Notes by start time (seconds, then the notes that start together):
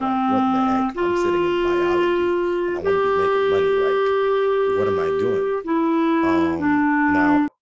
0.00 C4
0.94 F4
2.82 G4
5.64 E4
6.58 D4